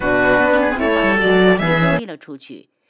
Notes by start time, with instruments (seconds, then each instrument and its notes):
0.00 cello B2, horn D4, oboe F#4, violin B4
0.39 cello B3
0.61 oboe G#4
0.76 cello A3, horn E4, oboe A4, violin C#5
1.02 cello G3
1.19 cello F#3, horn F#4, violin D5
1.58 cello E3, horn B3, oboe G#4, violin E5
1.80 horn C#4